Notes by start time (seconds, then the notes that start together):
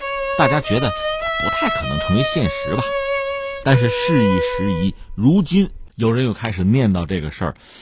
0.00 C#5
0.64 D#5
1.21 E5
1.81 D#5
2.42 C#5
3.67 B4